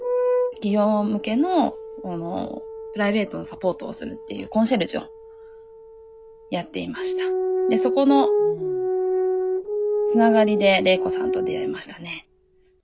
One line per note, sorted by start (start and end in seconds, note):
0.00 0.53 B4
0.53 6.96 A4
6.96 8.03 F#4
8.06 8.56 G#4
8.56 9.64 F#4
9.64 10.71 G#4
10.73 11.81 F#4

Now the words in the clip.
企業向けの、あの、プライベートのサポートをするっていうコンシェルジュをやっていました。で、そこのうん。つながりで、レイコさんと出会いましたね。